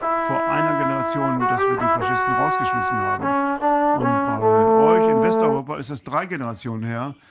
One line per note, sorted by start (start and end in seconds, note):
0.01 1.40 E4
1.40 1.58 F#4
1.58 1.78 G4
1.79 1.99 E4
2.00 3.20 F#4
3.22 3.60 C#4
3.60 4.00 D4
4.02 4.39 C#4
4.39 5.59 A3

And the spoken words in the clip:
vor einer Generation, dass wir die Faschisten rausgeschmissen haben. Und bei euch in Westeuropa ist das drei Generationen her.